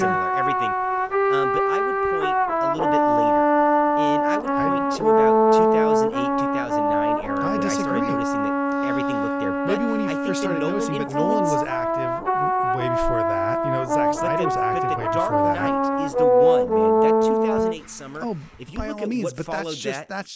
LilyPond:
\new Staff \with { instrumentName = "trombone" } { \time 4/4 \tempo 4 = 108 fis'2 g'2 | fis'8 e'8 d'2. | cis'4 a2 cis'4 | d'4 cis'2.~ |
cis'1 | d'4 e'4 fis'4 e'4~ | e'4 d'8 e'8 fis'4 e'8 d'8 | cis'4 b4 a2 | }